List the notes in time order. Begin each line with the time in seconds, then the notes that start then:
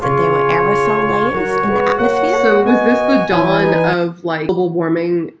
0.00 C#3 F4 G#4 C#5
1.32 F#3 F#4 A#4
1.66 G#3 B4
1.97 A#3 C#5 F#5
2.63 B3 D#5 G#5
3.29 E3 E4 C#5
3.60 D#4 B4